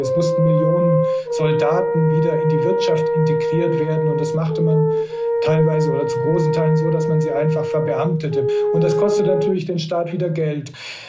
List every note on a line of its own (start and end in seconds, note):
0.00 1.26 C5
1.26 4.45 A#4
4.47 5.09 A4
5.09 8.28 A#4
8.28 9.55 G#4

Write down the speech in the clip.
Es mussten Millionen Soldaten wieder in die Wirtschaft integriert werden und das machte man teilweise oder zu großen Teilen so, dass man sie einfach verbeamtete. Und das kostet natürlich den Staat wieder Geld.